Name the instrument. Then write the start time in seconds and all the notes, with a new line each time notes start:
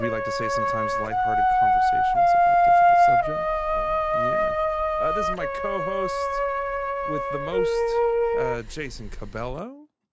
flute
0.00 C#5
1.09 F#5
2.15 F5
3.21 D#5
5.38 C#5
7.51 A#4